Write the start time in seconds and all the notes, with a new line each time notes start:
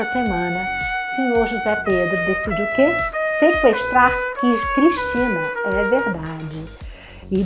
0.00 F#5
1.85 D#5
2.49 E5
3.12 D#5
3.72 B4
4.36 C#5
4.96 B4
5.55 A#4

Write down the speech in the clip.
a semana, senhor José Pedro decide o quê? Sequestrar Cristina. É verdade. E